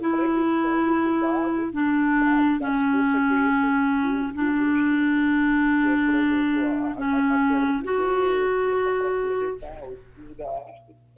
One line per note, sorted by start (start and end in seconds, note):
0.00 1.72 E4
1.72 2.59 D4
2.59 4.33 C#4
4.34 6.95 D4
6.96 7.83 C#4
7.84 9.58 F#4